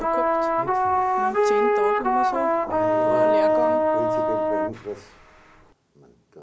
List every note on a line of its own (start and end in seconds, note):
0.00 0.66 E4
0.66 1.34 F#4
1.34 2.01 G#4
2.03 2.33 F#4
2.33 2.67 E4
2.70 4.73 D#4